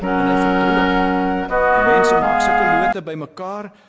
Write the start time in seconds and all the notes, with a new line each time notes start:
0.00 F#3 C#4 A#4 F#5
1.48 B3 F#4 D#5
1.84 A#3
2.21 G#3 G#4 F5